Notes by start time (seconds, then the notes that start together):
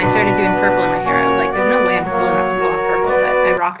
0.00 B2 D4 F#4 B4
0.53 B3
1.01 A#3 C#4 C#5
1.51 B3 D5
2.03 F#3 A#3 C#5
2.56 F#4 A#4
3.06 B3 B4 D5